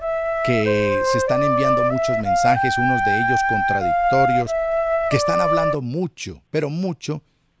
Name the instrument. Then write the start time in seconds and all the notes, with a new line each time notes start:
flute
0.00 E5
0.65 C5
1.27 D5
1.89 E5
2.24 F5
2.54 G5
3.79 F5
4.46 E5
5.10 D5